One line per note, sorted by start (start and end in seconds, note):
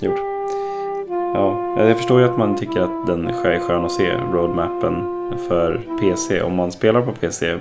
0.00 1.04 G4
1.04 2.62 F4
2.62 3.15 E4
3.17 5.83 F4
5.83 6.36 E4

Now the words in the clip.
Jo. Ja, jag förstår ju att man tycker att den är skön att se, roadmappen för PC om man spelar på PC.